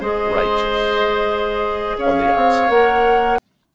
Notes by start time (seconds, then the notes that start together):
0.00 G#3 G#4 C5 D#5
1.97 C#4 C#5 F5
2.35 C4
2.68 A#3 A#4 F#5